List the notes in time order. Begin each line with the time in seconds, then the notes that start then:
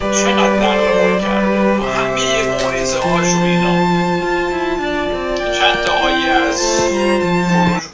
0.00 G3 G4 B4 D5
0.58 A4 C5
0.92 F#3
1.20 G3 G4 B4
1.80 C3 C5 E5
2.99 F3 F4 A5
4.21 F4
4.51 E4
4.78 D4 D5
5.12 C4
5.38 A#3 G5
6.00 C4 E4 C5
6.33 A#3
6.56 A3 F4 A5
6.90 G3 A#5
7.20 F3 A5
7.49 D#4